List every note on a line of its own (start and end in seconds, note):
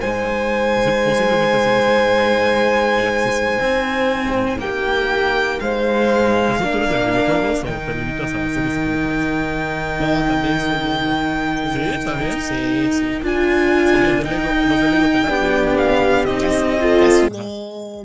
0.00 3.58 G#3
0.00 6.61 D#4
0.00 4.58 C5
0.00 4.58 G#5
3.59 4.57 C4
4.57 5.59 A#3
4.57 5.61 G4
4.57 5.60 G5
5.60 6.61 G#3
5.60 6.58 C5
5.60 7.63 F5
6.58 7.63 A#3
6.58 7.64 D4
6.58 15.23 A#4
7.65 12.20 D#3
7.65 13.23 D#4
7.65 13.25 G5
12.20 13.21 D#4
13.22 14.24 D4
13.22 14.22 F4
13.22 14.24 G#5
14.22 15.24 D#4
14.22 15.26 D#4
14.22 15.76 G5
15.26 16.27 B3
15.26 16.28 D4
15.26 16.80 G4
15.77 16.25 F5
16.25 17.28 C4
16.25 16.78 D#4
16.25 17.27 D#5
16.80 17.28 F4
16.80 17.28 A4